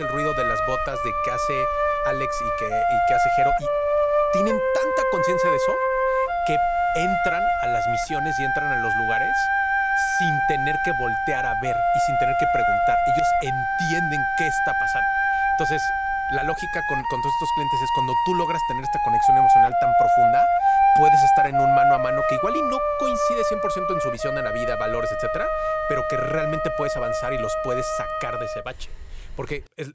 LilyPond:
\new Staff \with { instrumentName = "flute" } { \time 4/4 \tempo 4 = 67 dis''4 d''2 f''4 | d''4 c''2 f''4~ | f''4 g''2.~ | g''4 f''2 g''4~ |
g''2~ g''8 gis''8 ais''4~ | ais''4 gis''8 g''8 f''4 g''4 | f''8 dis''8 d''2 dis''4~ | dis''1 | }